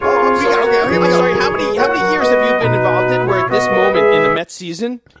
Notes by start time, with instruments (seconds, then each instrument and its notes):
0.00 tuba C#4, trombone F4, horn G#4, trumpet C#5
0.20 tuba C4
0.42 tuba A#3, horn A#4
0.65 trombone F#4
0.88 tuba F3, trombone G#4, horn B4
1.30 tuba F#3, horn A#4
1.54 tuba G#3, horn B4
1.75 tuba A#3, trombone F#4, horn C#5, trumpet F#5
1.98 tuba F#3, horn A#4
2.19 tuba B3, horn B4, trumpet D#5
2.61 tuba B2, trombone D#4, horn F#4, trumpet B4
3.27 trombone E4, trumpet C#5
3.49 tuba B3, trombone F#4, horn B4, trumpet D#5
3.71 tuba A#3
3.93 tuba G#3, trombone G#4, trumpet E5